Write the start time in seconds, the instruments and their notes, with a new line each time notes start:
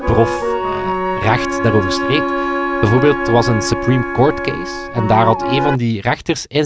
0.00 bassoon B3, clarinet F4, oboe C#5, flute G#5
0.39 bassoon A#3, clarinet F#4, flute A#5
0.63 bassoon G#3
0.83 bassoon F#3
1.21 bassoon C#4, clarinet F4, flute G#5
4.94 bassoon F#3, clarinet F#4, flute A#5
5.34 bassoon C#4, clarinet F4, flute G#5
5.57 oboe B4